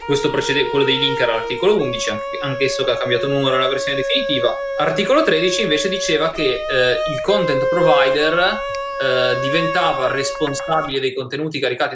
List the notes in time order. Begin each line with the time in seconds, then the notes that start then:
0.00 A#4
1.78 C#5
6.35 D#5
7.28 C5
8.18 C#5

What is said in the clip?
Questo precede, quello dei link era l'articolo 11, anche, anch'esso che ha cambiato numero nella versione definitiva. Articolo 13 invece diceva che eh, il content provider eh, diventava responsabile dei contenuti caricati